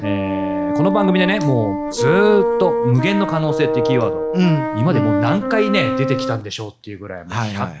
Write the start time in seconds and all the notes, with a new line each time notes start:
0.00 D4
1.95 A#3
2.96 D#4
3.44 D#3
4.40 D#4
4.91 D4
5.40 C4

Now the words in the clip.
えーこの番組でねもうずーっと無限の可能性っていうキーワードうん。今でもう何回ね、出てきたんでしょうっていうぐらい、もうはいはいはい。